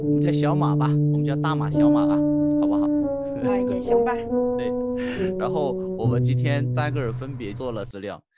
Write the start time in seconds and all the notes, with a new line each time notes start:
0.00 D3
1.74 D4
3.02 C#4
3.42 B3
3.87 A#3
4.29 B3
5.17 F#3
6.04 B2